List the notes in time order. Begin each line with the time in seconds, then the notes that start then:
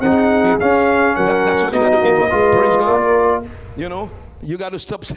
0.00 C4 D#4 G#4 F#5
0.59 C#4 F5
1.15 F#3 A#4 F#5
1.70 B3 D#4 F#4 D#5
2.02 A#3
2.28 G#3 F4 B4
2.84 A#3 A#4 D5